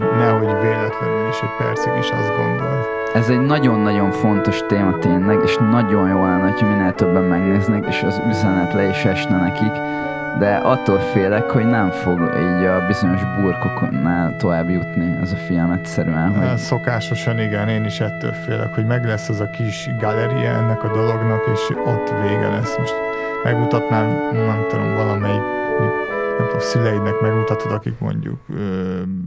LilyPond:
<<
  \new Staff \with { instrumentName = "trumpet" } { \time 4/4 \tempo 4 = 69 a'8 b'8 cis''4 d''4 cis''4 | b'2 a'4 d''4 | e''4 fis''2. | g''4 fis''4 d''4 dis''4 |
e''1~ | e''1 | cis''4 b'4 e''4 fis''4 | e''4 d''2 cis''4 | }
  \new Staff \with { instrumentName = "horn" } { \time 4/4 e'4 a'4. gis'8 a'4~ | a'4. gis'8 a'4 fis'4 | a'1 | b'4 cis''4 b'2~ |
b'1~ | b'1 | a'4 gis'4 a'2~ | a'8 g'8 fis'4 b'4 a'4 | }
  \new Staff \with { instrumentName = "trombone" } { \time 4/4 cis'8 d'8 e'4 d'4 e'4 | fis'4 e'8. d'16 cis'4 d'4 | cis'4 d'2.~ | d'4 cis'4 fis'2 |
gis'1~ | gis'2. e'4~ | e'4 d'4 e'4 d'4 | cis'4 d'4 e'2 | }
  \new Staff \with { instrumentName = "tuba" } { \time 4/4 a2 b4 cis'4 | dis'4 e'8 e8 a4 b4 | a8 g8 fis8 e8 d4 d'8 cis'8 | b4 ais4 b4 b,4 |
e1~ | e2. gis4 | a4 b4 cis'4 d'4 | a4 b8 a8 gis4 a4 | }
>>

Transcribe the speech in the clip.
nehogy véletlenül is egy percig is azt gondolt. Ez egy nagyon-nagyon fontos téma tényleg, és nagyon jó lenne, ha minél többen megnéznék, és az üzenet le is esne nekik, de attól félek, hogy nem fog így a bizonyos burkoknál tovább jutni ez a film egyszerűen. Hogy... Szokásosan igen, én is ettől félek, hogy meg lesz az a kis galéria ennek a dolognak, és ott vége lesz. Most megmutatnám, nem tudom, valamelyik, mondjuk nem tudom, szüleidnek megmutatod, akik mondjuk ö,